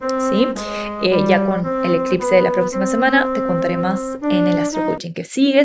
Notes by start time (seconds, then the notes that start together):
0.00 C4
0.55 G#3
1.10 G3
1.62 C4
2.19 B3
2.71 C4
4.20 D4
4.72 D#4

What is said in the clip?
¿Sí? Eh, ya con el eclipse de la próxima semana te contaré más en el Astro Coaching que sigue.